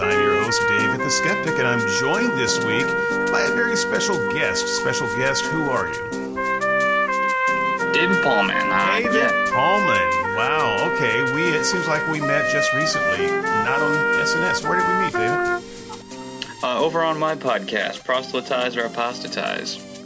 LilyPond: \new Staff \with { instrumentName = "trumpet" } { \time 4/4 \tempo 4 = 123 gis'4 ais'4 c''4 ais'4~ | ais'1~ | ais'1~ | ais'4 c''8 d''4 c''4. |
ais'4. c''4 d''4 c''8~ | c''4 ais'2.~ | ais'4 dis''4. d''8 g'8 a'8 | ais'2 a'4 f'4 | }